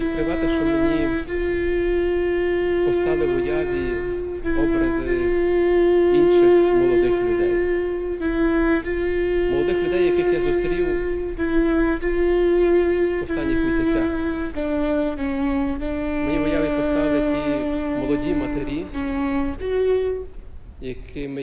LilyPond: \new Staff \with { instrumentName = "viola" } { \time 4/4 \tempo 4 = 95 e'2 f'2~ | f'2. e'4 | f'1~ | f'4 e'4 f'2~ |
f'2 e'4 f'4~ | f'4 e'2 d'4 | cis'4 d'2.~ | d'2 cis'4 fis'4 | }